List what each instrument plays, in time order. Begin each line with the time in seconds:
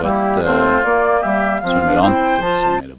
0.00 bassoon G3, clarinet A#3, oboe E4, flute G4
0.43 bassoon A3, clarinet C4, oboe F4, flute C5
0.83 bassoon A#3, clarinet A#3, flute D5
1.20 bassoon G3, oboe G4, flute E5
1.60 bassoon F3, clarinet C4, oboe F4, flute F5
1.83 clarinet D4
2.02 bassoon C4, clarinet E4, oboe C5, flute G5
2.39 bassoon F3, clarinet F4, flute A5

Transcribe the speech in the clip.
et eh, see on meile antud, see on meile